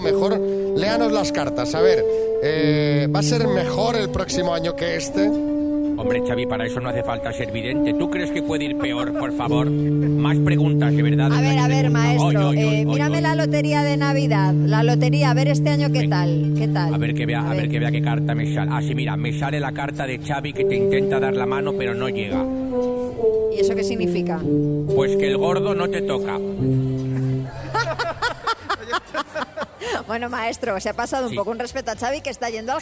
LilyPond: \new Staff \with { instrumentName = "tuba" } { \time 4/4 \tempo 4 = 70 g4 d'4 a4 d4 | b4 cis'4 d'4 b4 | cis'4 d'2 d4~ | d1~ |
d1~ | d1 | g2 c'8 b8 a8 g8 | f8 d8 g2 c4 | }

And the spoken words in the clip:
Mejor léanos las cartas. A ver, eh, ¿va a ser mejor el próximo año que este? Hombre, Xavi, para eso no hace falta ser vidente. ¿Tú crees que puede ir peor, por favor? Más preguntas, de verdad. de A ver, que a ver, pregunta. maestro, Oy, oy, oy, eh, oy, mírame oy. la lotería de Navidad. La lotería, a ver este año qué Venga. tal, qué tal. A ver que vea, a, ver. que vea qué carta me sale. Ah, sí, mira, me sale la carta de Xavi que te intenta dar la mano pero no llega. ¿Y eso qué significa? Pues que el gordo no te toca. Bueno, maestro, se ha pasado un poco un respeto a Xavi que está yendo al